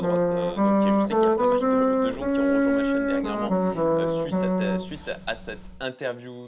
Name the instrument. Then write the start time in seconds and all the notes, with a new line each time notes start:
bassoon
0.00 F3
0.55 G3
1.09 A3
1.36 B3
1.59 C4
2.19 C#4
3.22 G#3
3.49 F#3
3.73 E3
4.30 F#3